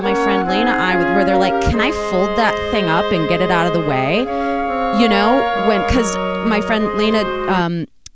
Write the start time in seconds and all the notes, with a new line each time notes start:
0.00 A#3 C#4 C#5 F#5
0.43 C4 D#4 G#4
0.86 C#4 F4 F5
1.28 F#4 A#4
1.49 G4
1.70 G#3 G#4 C5 D#5
4.23 C#4 C#5 F5
4.67 C4
5.08 A#3 A#4
5.54 G#3
5.93 F#3 D#5
6.78 G#3 G#4 C5
7.20 F#4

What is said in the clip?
my friend Lena I with where they're like, "Can I fold that thing up and get it out of the way?" You know, when because my friend Lena um,